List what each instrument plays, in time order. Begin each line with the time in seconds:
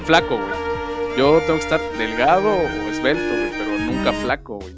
0.00 cello A#3, viola D4, violin A#4
1.09 violin F5
1.90 cello D#4, viola D#4, violin G5
2.30 cello D#3
2.71 cello D#4
3.08 cello D4, viola F4, violin G#5
3.50 cello D#4, viola D#4, violin G5
3.71 violin G#5
3.89 cello G3, violin D#5 A#5
4.09 cello G#3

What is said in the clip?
flaco, güey. Yo tengo que estar delgado o esbelto, güey, pero nunca flaco, güey.